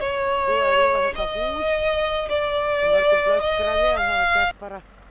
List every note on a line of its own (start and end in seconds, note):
0.00 1.13 C#5
1.15 2.28 D#5
2.28 3.40 D5
3.40 3.96 D#5
3.96 4.51 F5